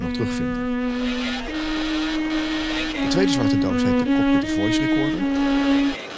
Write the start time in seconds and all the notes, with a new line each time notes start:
0.00 B3
1.48 D#4
2.95 C#4
3.69 B3
4.05 C#4
4.42 D#4
5.18 C#4